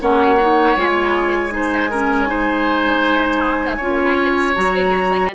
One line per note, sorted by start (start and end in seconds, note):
0.00 0.75 A#3
0.00 0.38 C#4
0.00 1.53 C#5
0.00 0.77 F#5
0.40 0.77 D#4
0.75 3.79 G#3
0.75 1.50 F4
0.75 4.55 G#5
1.50 1.87 D#4
1.50 1.90 C5
1.90 2.26 C#4
1.90 2.28 A#4
2.26 3.78 D#4
2.26 3.76 C5
3.76 4.55 C#4
3.76 4.54 F4
3.76 5.28 C#5
4.54 5.29 F#3
4.54 5.29 F#4
4.54 5.29 A#5